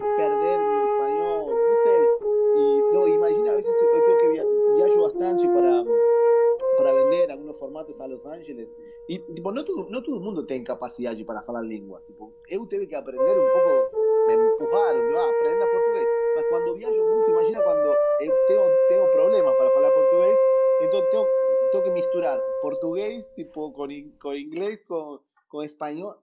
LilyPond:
\new Staff \with { instrumentName = "horn" } { \time 4/4 \tempo 4 = 82 gis'2 ais'4 gis'4~ | gis'4 ais'4 gis'4 f'4 | ais'4 c''4 ais'2~ | ais'1~ |
ais'2 c''4 a'4 | ais'2. a'4 | d''4 c''2.~ | c''1 | }